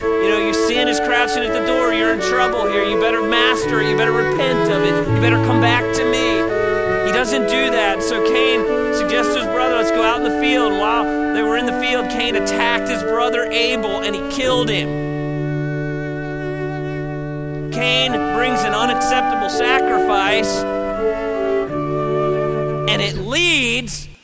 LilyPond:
<<
  \new Staff \with { instrumentName = "flute" } { \time 4/4 \tempo 4 = 83 cis''4 fis''4 e''4 d''4 | cis''4 b'2 a'4 | cis''4 dis''4 e''4 cis''4 | d''4 e''4 fis''2~ |
fis''4 e''2~ e''8 d''8~ | d''1~ | d''8 e''8 fis''4 g''4 fis''4 | e''2 d''2 | }
  \new Staff \with { instrumentName = "viola" } { \time 4/4 a'2.~ a'8 b'8~ | b'8 a'4. gis'4 e'4 | a'2 b'4 a'4~ | a'8 gis'8 a'2. |
b'2 a'2~ | a'1~ | a'4 d''2 fis'4 | b'4 a'8 g'8 fis'2 | }
  \new Staff \with { instrumentName = "cello" } { \time 4/4 e'4 d'4 e'4 fis'8 e'8~ | e'4 fis'4 e'8 d'8 cis'4 | e'4 fis'4 e'2 | d'4 e'4 d'2~ |
d'2. cis'4 | fis'1~ | fis'8 g'8 a'4 d'2~ | d'4 cis'4 a2 | }
  \new Staff \with { instrumentName = "tuba" } { \time 4/4 a4 d'4 cis'4 fis8 gis8 | a4 d4 e4 a,4 | a4 gis8 fis8 gis4 a4 | b4 cis'4 d'2 |
b4 g4 a2 | d1~ | d4 d'8 cis'8 b4 a4 | g4 a4 d2 | }
>>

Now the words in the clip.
you know, your sin is crouching at the door. You're in trouble here. You better master it. You better repent of it. You better come back to me. He doesn't do that. So Cain suggests to his brother, let's go out in the field. And while they were in the field, Cain attacked his brother Abel and he killed him. Cain brings an unacceptable sacrifice, and it leads